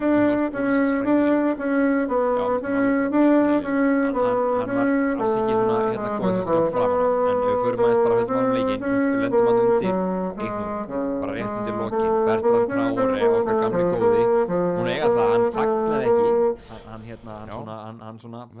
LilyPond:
\new Staff \with { instrumentName = "bassoon" } { \time 4/4 \tempo 4 = 116 d'4 cis'4 d'4 cis'4 | b4 cis'4 d'4 cis'4 | b4 cis'4 a4. gis8 | fis8 e8 b2 ais4 |
c'4 cis'4 ais4 fis4 | gis4 cis4 gis4 a4 | ais8 cis'8 c'8 ais8 a8 f8 ais4 | f4 ais4 a4 ais4 | }